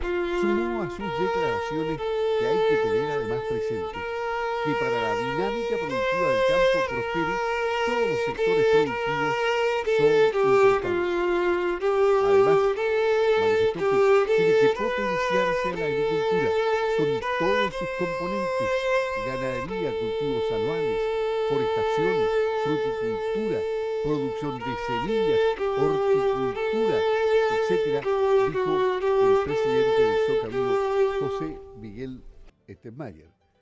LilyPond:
\new Staff \with { instrumentName = "violin" } { \time 4/4 \tempo 4 = 61 f'4 ais'4 a'2 | ais'2 c''4 ais'4~ | ais'8 a'8 ais'4 a'8 g'8 f'4 | g'4 a'4 g'8 a'8 b'4 |
a'4. b'8 c''2 | a'1~ | a'4 ais'8 a'8 g'4 a'4~ | a'8 g'8 fis'8 g'8 a'4 g'4 | }